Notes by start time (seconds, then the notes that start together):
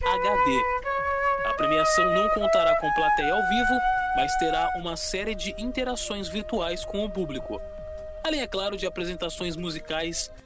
0.01 B4
0.84 C#5
1.57 D#5
2.40 E5
2.81 G#5
3.20 F#5
4.80 D#5